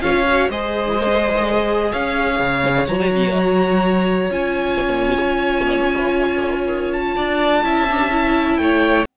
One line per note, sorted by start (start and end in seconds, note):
0.00 0.49 C#4
0.00 0.24 F4
0.00 0.50 C#5
0.00 0.49 F5
0.28 0.51 F#4
0.49 1.92 G#3
0.49 2.87 G#4
0.49 1.91 C5
0.49 1.92 D#5
1.91 2.39 C#4
1.91 7.15 C#5
1.91 2.87 F5
2.39 2.87 C#3
2.87 4.30 F#3
2.87 4.29 F#4
2.87 4.30 A#5
4.30 7.15 C#4
4.30 7.63 F4
4.30 6.92 G#5
6.92 8.57 A5
7.15 7.63 D4
7.15 7.63 D5
7.63 8.58 C#4
7.63 7.87 E4
7.63 8.59 E5
7.90 8.11 D4
8.11 9.05 E4
8.57 9.05 A3
8.57 9.05 C#5
8.57 9.05 G5